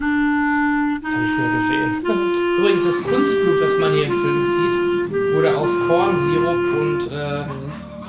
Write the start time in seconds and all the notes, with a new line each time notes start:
0.00 D4
1.02 D#4
2.02 F4
3.04 G4
4.07 F4
5.09 G4
5.60 F4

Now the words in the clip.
Das habe ich früher gesehen. Übrigens, das Kunstblut, was man hier im Film sieht, wurde aus Kornsirup und äh, Food